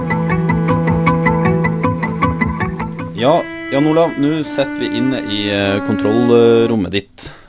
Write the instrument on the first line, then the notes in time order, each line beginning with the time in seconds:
double bass
0.00 E3
3.24 E4
4.42 D4
5.60 C#4